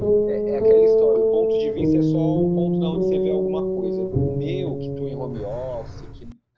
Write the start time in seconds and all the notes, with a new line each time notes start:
0.00 G#3
0.59 A3
1.79 D#3
2.34 F3
2.94 F#3
4.14 C#3